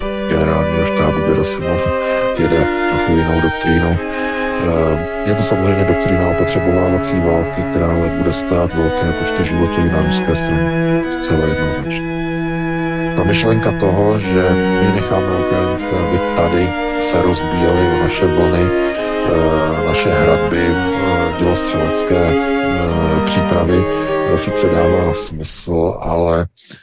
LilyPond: <<
  \new Staff \with { instrumentName = "violin" } { \time 4/4 \tempo 4 = 76 d''2 dis''4 f''4 | g''4 gis''4 e''2~ | e''2. fis''4 | gis''2 fis''4 gis''4~ |
gis''2 fis''4 dis''4 | f''2 fis''4 dis''4~ | dis''4 f''4 fis''8 f''8 dis''4 | f''4 dis''4 cis''4 c''4 | }
  \new Staff \with { instrumentName = "violin" } { \time 4/4 b'2 c''4 ais'4~ | ais'4 gis'2.~ | gis'2. b'4~ | b'1~ |
b'2 ais'4 fis'4 | b'4 ais'2. | gis'8 ais'8 c''4 ais'4. gis'8~ | gis'4 ais'4 gis'8 g'8 gis'4 | }
  \new Staff \with { instrumentName = "viola" } { \time 4/4 g'2. f'4 | dis'2 cis'2~ | cis'2. dis'4~ | dis'4 e'4. dis'8 e'4~ |
e'4. dis'8 cis'4 dis'4~ | dis'4 d'4 dis'8 f'8 fis'8 f'8 | dis'4 gis'4 cis'4 dis'4 | cis'4 ais4 dis'2 | }
  \new Staff \with { instrumentName = "cello" } { \time 4/4 g2 c'4 d'4 | dis'4 c'4 cis'2 | cis2 cis'4 b8 a8 | gis8 fis8 e4 b4 e4~ |
e2 fis4 b4 | gis4 ais4 dis4 dis'8 cis'8 | c'8 ais8 gis4 ais4 c'4 | cis'4 g4 dis4 gis4 | }
>>